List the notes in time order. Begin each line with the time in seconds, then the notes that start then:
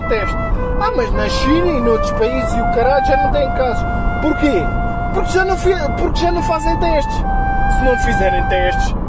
0.00 E5
0.56 B4
1.13 C5
1.65 D5
2.22 E5
2.49 F5
2.81 G5
3.32 F5
6.12 A5
7.22 G5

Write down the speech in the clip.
o teste. Ah, mas na China e noutros países e o caralho já não têm casos. Porquê? Porque já não, porque já não fazem testes. Se não fizerem testes,